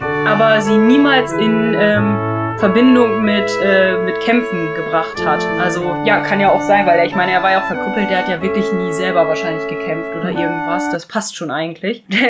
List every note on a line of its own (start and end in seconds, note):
0.00 0.64 D3
0.00 0.64 F#4
0.00 1.30 A4
0.00 0.64 D5
0.64 1.28 A3
0.64 1.93 E4
0.64 1.28 C#5
1.28 1.92 E3
1.28 1.94 G#4
1.28 1.94 B4
1.93 2.58 A2
1.93 2.56 C#4
1.93 2.55 E4
1.93 2.59 A4
2.55 3.23 A3
2.55 5.14 E4
2.55 3.20 A4
2.55 3.23 C#5
3.23 3.86 G#3
3.23 3.87 B4
3.23 3.87 E5
3.86 5.15 A3
3.86 10.95 A4
3.86 5.14 C#5
5.14 5.49 F3
5.14 5.80 A3
5.14 5.79 D5
5.49 5.80 E3
5.80 6.45 D3
5.80 7.09 D4
5.80 7.10 F#5
6.45 7.09 D4
7.09 7.73 C#4
7.09 7.74 E4
7.09 7.74 A5
7.73 8.37 B3
7.73 8.36 D4
7.73 8.38 F#5
8.36 10.33 A3
8.36 10.30 C#4
8.36 10.34 E5
10.33 10.95 D4
10.33 10.95 F#5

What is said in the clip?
aber sie niemals in ähm, Verbindung mit, äh, mit Kämpfen gebracht hat. Also, ja, kann ja auch sein, weil er, ich meine, er war ja auch verkrüppelt, der hat ja wirklich nie selber wahrscheinlich gekämpft oder mhm. irgendwas. Das passt schon eigentlich.